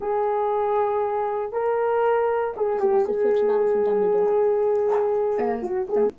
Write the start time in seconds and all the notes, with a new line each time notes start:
0.00 G#4
1.52 A#4
2.57 G#4
2.79 G4
3.05 G#4
5.62 F#4
5.88 G#4